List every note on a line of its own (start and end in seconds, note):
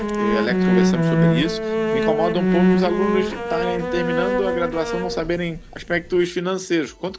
0.00 0.47 G#3
0.49 0.94 F#3
0.94 1.41 E3
1.43 2.35 A3
2.35 2.82 F#3
2.83 3.30 G#3
3.35 3.79 A#3
3.79 4.71 B3
4.71 5.18 A#3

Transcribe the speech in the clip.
eu e Alex conversamos sobre isso. Me incomoda um pouco os alunos estarem terminando a graduação não saberem aspectos financeiros, quanto